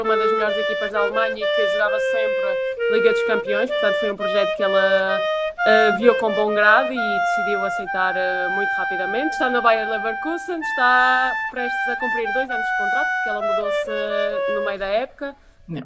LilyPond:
\new Staff \with { instrumentName = "clarinet" } { \time 4/4 \tempo 4 = 130 a'4 d''4 ais'8 c''8 d''4 | c''2 ais'4. c''8 | d''4 dis''4 d''4 dis''4 | f''4 c''8 d''8 dis''4 f''4~ |
f''4 g''2.~ | g''2. a''4~ | a''4 g''4 a''8 g''8 fis''4~ | fis''4 e''8 d''8 cis''8 d''8 cis''4 | }